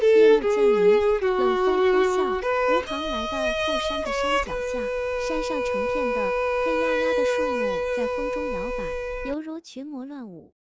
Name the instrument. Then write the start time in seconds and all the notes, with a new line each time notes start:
violin
0.00 A4
0.41 G#4
1.21 F#4
2.42 B4
2.86 D#5
4.05 C#5
4.46 B4